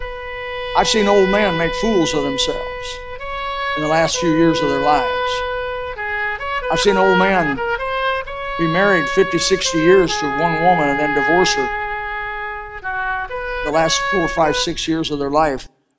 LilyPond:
\new Staff \with { instrumentName = "oboe" } { \time 4/4 \tempo 4 = 131 b'1~ | b'2. cis''4~ | cis''4 b'2.~ | b'4 gis'4 cis''8 b'8 ais'4 |
gis'8 ais'8 c''4 cis''2~ | cis''4 c''4 gis'2~ | gis'1 | fis'4 b'4 cis''4. b'8 | }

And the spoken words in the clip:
I've seen old men make fools of themselves in the last few years of their lives. I've seen old men be married 50, 60 years to one woman and then divorce her the last four, five, six years of their life.